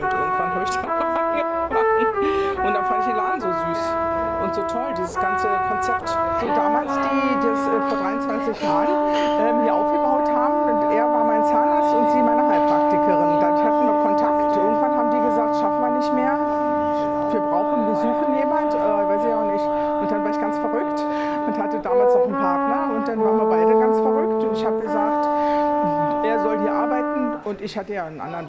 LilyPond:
\new Staff \with { instrumentName = "trombone" } { \time 4/4 \tempo 4 = 70 fis'4 e'4 a'8 g'8 fis'4 | e'2 fis'4 e'8 d'8 | cis'2 d'2~ | d'1~ |
d'1~ | d'1~ | d'4. b8 cis'4 a4~ | a4 d'2. | }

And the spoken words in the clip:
und irgendwann habe ich dann mal angefangen. Und dann fand ich den Laden so süß und so toll, dieses ganze Konzept. So damals, die das äh, vor 23 Jahren ähm, hier aufgebaut haben, er war mein Zahnarzt und sie meine Heilpraktikerin. Da hatten wir Kontakt. Irgendwann haben die gesagt, schaffen wir nicht mehr. Wir brauchen, wir suchen jemand, äh, weiß ich auch nicht. Und dann war ich ganz verrückt und hatte damals noch einen Partner und dann waren wir beide ganz verrückt und ich habe gesagt, er soll hier arbeiten und ich hatte ja einen anderen